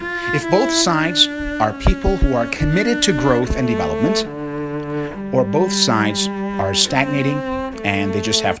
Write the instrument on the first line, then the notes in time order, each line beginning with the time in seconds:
cello
0.00 F4
0.42 E4
0.85 D4
1.69 C#4
2.57 D4
3.45 A3
4.25 D3
5.14 G3
6.88 C4
7.73 A3